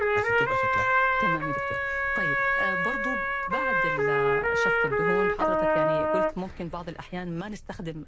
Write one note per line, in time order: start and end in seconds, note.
0.00 0.23 G#4
0.23 0.46 A#4
0.46 1.40 C5
1.40 3.50 C#5
3.50 3.97 C5
3.98 4.42 G#4
4.42 4.89 A#4
4.90 5.37 G#4
5.40 6.34 D#4